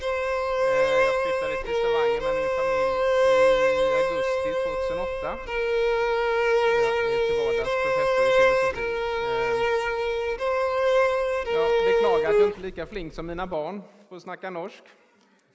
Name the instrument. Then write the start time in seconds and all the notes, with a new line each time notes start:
violin
0.00 C5
1.65 A#4
2.19 C5
5.46 A#4
7.64 C5
8.74 A#4
10.38 C5
11.44 A#4
12.25 G#4